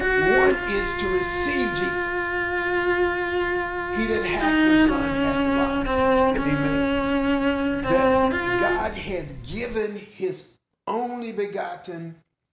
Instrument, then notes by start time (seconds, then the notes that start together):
cello
0.00 F#4
0.51 F4
4.40 D#4
4.88 C#4
5.86 C4
6.37 C#4
7.84 C4
8.31 F4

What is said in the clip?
One is to receive Jesus. He that hath the Son hath life. Amen. That God has given his only begotten